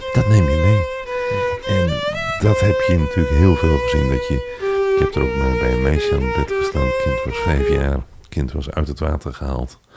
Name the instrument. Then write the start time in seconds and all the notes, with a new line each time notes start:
violin
0.00 C5
1.05 B4
1.63 C5
1.87 D5
2.14 E5
2.44 C5
2.97 B4
4.60 G4
5.12 A#4
5.95 G#4
6.20 A#4
6.48 G4
6.73 C5
7.29 A#4
7.58 G#4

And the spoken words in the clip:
Dat neem je mee. En dat heb je natuurlijk heel veel gezien. Dat je, ik heb er ook bij- een meisje aan het bed gestaan. Het kind was vijf jaar. Het kind was uit het water gehaald.